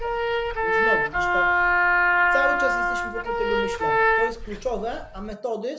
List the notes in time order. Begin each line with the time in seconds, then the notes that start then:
0.00 A#4
0.55 A4
1.12 F4
3.24 A#4
3.79 A4